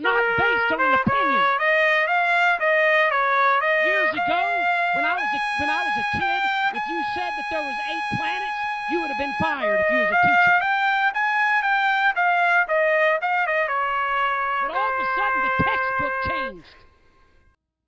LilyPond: \new Staff \with { instrumentName = "trumpet" } { \time 4/4 \tempo 4 = 116 ais'4. c''8 cis''4 dis''4 | f''4 dis''4 cis''4 dis''4 | f''2 gis''2 | g''4 gis''2.~ |
gis''2~ gis''8 dis''4 f''8~ | f''8 g''4 gis''4 g''4 f''8~ | f''8 dis''4 f''8 dis''8 cis''4.~ | cis''8 c''2.~ c''8 | }